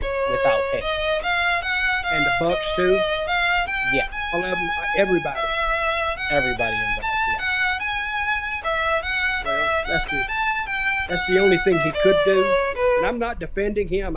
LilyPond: \new Staff \with { instrumentName = "violin" } { \time 4/4 \tempo 4 = 146 cis''2 dis''4 f''4 | fis''4 f''4 dis''2 | f''4 g''4 gis''2~ | gis''4 e''2 fis''4 |
gis''4 a''4 fis''4 gis''4~ | gis''4 e''4 fis''4 e''4 | fis''8 g''8 a''4 g''4 fis''4~ | fis''8 e''8 d''4 cis''4 b'4 | }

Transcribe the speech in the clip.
without pay though. And the Bucks too. Yeah, all of them, everybody. Everybody involved. Yes. Well, that's the that's the only thing he could do, and I'm not defending him.